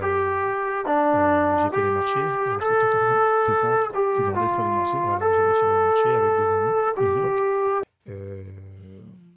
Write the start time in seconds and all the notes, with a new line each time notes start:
0.01 G4
0.85 D4
1.72 G4
2.59 A4
3.94 G4
4.34 F4
5.20 A4
6.96 G4